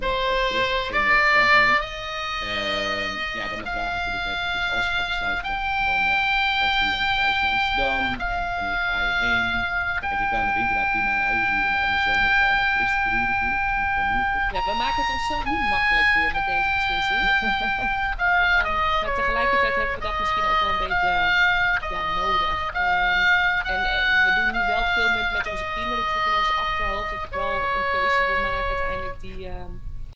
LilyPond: \new Staff \with { instrumentName = "oboe" } { \time 4/4 \tempo 4 = 66 c''4 d''4 dis''2 | f''2 g''2~ | g''4 f''2 g''4~ | g''1 |
ais''4 gis''4 g''2 | f''8 dis''8 cis''4 dis''4 f''4 | dis''4 f''4 fis''4 f''4 | dis''2 cis''2 | }